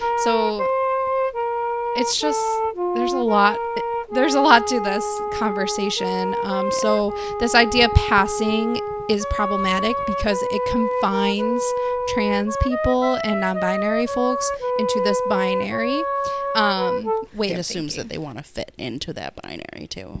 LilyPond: \new Staff \with { instrumentName = "saxophone" } { \time 4/4 \tempo 4 = 111 ais'4 c''4. ais'4. | a'4 f'4 ais'4. gis'8~ | gis'2. ais'4 | c''4 gis'2.~ |
gis'4 cis''2 b'4~ | b'8 ais'8 b'2 cis''8 dis''8 | e''4 dis''4 cis''4 b'4~ | b'4 cis''2 b'8 a'8 | }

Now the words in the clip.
So it's just there's a lot there's a lot to this conversation. Um, so this idea of passing is problematic because it confines trans people and non-binary folks into this binary um, It assumes thinking. that they want to fit into that binary too.